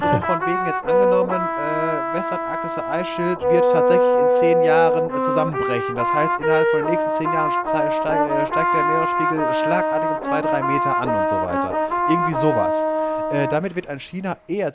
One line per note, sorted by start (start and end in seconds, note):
0.00 0.21 D4
0.22 0.40 E4
0.40 0.83 F#4
0.85 1.28 B3
1.30 3.40 E4
3.40 5.09 B3
5.09 5.52 C4
5.52 5.95 G4
5.98 6.40 F4
6.42 6.83 A#4
6.83 7.24 D#4
7.24 7.65 F4
7.65 8.07 D#4
8.10 8.28 D4
8.28 8.50 D#4
8.50 9.36 F4
9.36 10.21 D#4
10.21 10.42 C#4
10.42 10.61 D#4
10.61 11.03 F4
11.06 11.48 D#4
11.48 11.70 C#4
11.72 11.90 D#4
11.90 12.32 F4
12.32 13.60 D#4